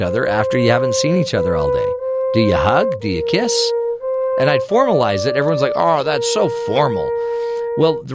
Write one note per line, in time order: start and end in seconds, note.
0.00 1.31 C5
1.31 1.98 B4
1.98 2.99 C5
3.00 3.99 A#4
3.99 4.67 C5
4.69 6.02 D5
6.02 8.04 A#4